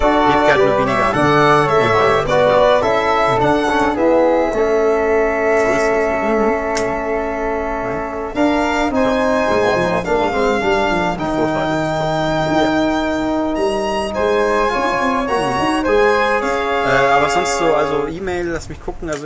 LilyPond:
<<
  \new Staff \with { instrumentName = "violin" } { \time 4/4 \tempo 4 = 106 d''4. e''8 fis''4 e''4 | d''4 e''4 fis''4 e''4~ | e''1~ | e''2~ e''8. f''4 gis''16~ |
gis''4.~ gis''16 f''2 g''16~ | g''1 | ais''4 gis''2 ais''4 | gis''4 f''2. | }
  \new Staff \with { instrumentName = "flute" } { \time 4/4 a'4 b'8 cis''8 d''4 cis''4 | b'4 a'2 gis'4 | a'1~ | a'2~ a'8. ais'4 c''16~ |
c''4.~ c''16 ais'2~ ais'16~ | ais'1~ | ais'4 c''4 cis''2 | c''4 cis''2. | }
  \new Staff \with { instrumentName = "trombone" } { \time 4/4 fis'4 g'4 a'4. g'8 | fis'4 e'4 d'8 cis'8 b4 | cis'1~ | cis'2~ cis'8. d'4 dis'16~ |
dis'4.~ dis'16 d'8 c'8 d'4 dis'16~ | dis'1~ | dis'2 f'4 fis'4 | gis'1 | }
  \new Staff \with { instrumentName = "tuba" } { \time 4/4 d'4 g4 d4 a4 | b4 cis'4 d'4 e'4 | a1~ | a2~ a8. d'4 c'16~ |
c'8. gis8 f8 ais8 gis8 g8 f8 dis16~ | dis2 dis'2 | g4 gis4 cis'8 c'8 ais8 dis'8 | gis4 cis'2. | }
>>